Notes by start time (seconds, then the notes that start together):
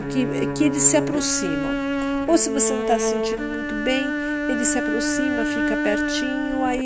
0.00 C#3
1.17 C#4
2.27 A3
3.38 D4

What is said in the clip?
que, que eles se aproximam. Ou se você não está se sentindo muito bem, ele se aproxima, fica pertinho, aí